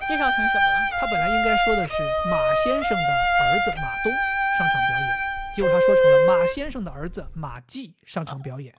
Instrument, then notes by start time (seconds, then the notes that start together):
violin
0.00 G5
0.91 F5
1.89 D#5
2.81 F5
3.76 G5
5.61 C5